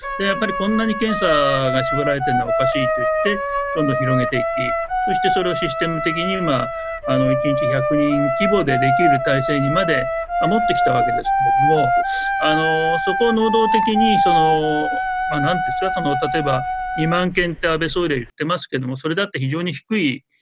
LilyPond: \new Staff \with { instrumentName = "flute" } { \time 4/4 \tempo 4 = 111 cis''2 dis''4 e''4 | fis''8 e''8 dis''4 cis''4 dis''4 | e''4 fis''4 e''2~ | e''4 d''2 e''4 |
f''4 e''2 f''4~ | f''8. g''4 f''8 g''4.~ g''16~ | g''8. a''4 g''4~ g''16 fis''4~ | fis''1 | }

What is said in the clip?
でやっぱりこんなに検査が絞られてるのはおかしいと言って、どんどん広げていき、そしてそれをシステム的に今、あ の1日100人規模でできる体制にまで 持ってきたわけですけれども、あのそこを能動的にその、まあ、なんですか、その例えば 2万件って安倍総理は言ってますけども、それだって非常に低い